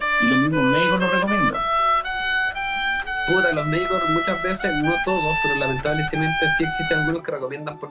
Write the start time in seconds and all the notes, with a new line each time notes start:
0.00 D5
0.52 B4
0.99 C5
1.27 D5
1.53 E5
2.03 F#5
2.54 G5
3.05 F#5
3.56 E5
4.59 F#5
4.82 G5
5.06 A5
5.84 F#5
6.13 G5
6.62 F#5